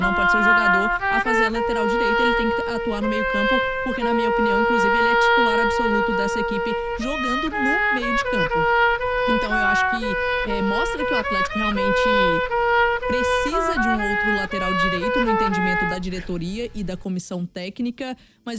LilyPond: \new Staff \with { instrumentName = "oboe" } { \time 4/4 \tempo 4 = 120 f'2 g'8 a'8 ais'4~ | ais'2 c''2 | ais'1~ | ais'2 dis''4 gis'4 |
cis''8 b'8 ais'4 b'4 fis'4 | b'4 ais'4 b'8 cis''8 dis''8 b'8~ | b'4 ais'4 b'4 e'8 fis'8 | gis'4 cis''4 b'8 a'8 gis'4 | }